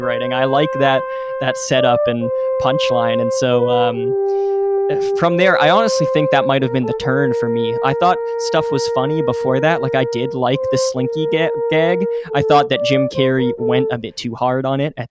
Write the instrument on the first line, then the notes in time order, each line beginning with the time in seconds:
horn
0.00 C5
1.74 D5
2.20 C5
3.49 B4
3.93 G4
5.25 C5
6.59 A#4
6.82 A4
7.00 A#4
10.51 C5
10.95 A#4
12.27 A4
12.72 D5
13.13 C5
13.37 A#4
13.58 A4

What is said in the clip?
writing i like that that setup and punchline. And so um, from there, I honestly think that might have been the turn for me. I thought stuff was funny before that. Like I did like the Slinky ga- gag. I thought that Jim Carrey went a bit too hard on it at